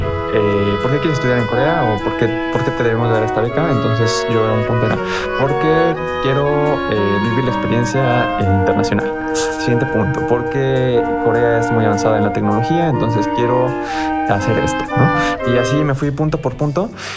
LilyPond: <<
  \new Staff \with { instrumentName = "flute" } { \time 4/4 \tempo 4 = 121 e''2. fis''4 | gis''2 fis''4 e''4~ | e''4 dis''4 cis''4 fis''4 | gis''2 ais''2 |
f''2 g''2~ | g''2 f''2~ | f''4 g''4 ais''4. gis''8 | g''4 gis''4 g''8 f''8 dis''4 | }
  \new Staff \with { instrumentName = "oboe" } { \time 4/4 b'1~ | b'2. cis''4~ | cis''4. b'8 ais'8 b'8 cis''4 | dis''4 cis''2. |
c''4 ais'2.~ | ais'1~ | ais'1~ | ais'4 c''4 d''4 c''4 | }
  \new Staff \with { instrumentName = "clarinet" } { \time 4/4 gis'2. dis'4 | e'2 fis'4 gis'4 | fis'1~ | fis'4 f'4 fis'8 f'8 dis'4~ |
dis'4 d'4 dis'2~ | dis'2 d'2~ | d'4 dis'4 f'8 dis'8 f'4 | dis'2 d'4 g'4 | }
  \new Staff \with { instrumentName = "bassoon" } { \time 4/4 e2 gis4 b4 | e'2 dis'4 cis'4 | ais4 b4 fis8 gis8 ais4 | b4 cis'4 fis4 g4 |
gis4 ais4 dis2~ | dis2 ais2~ | ais4 dis'4 d'2 | dis'4 c'4 b4 c'4 | }
>>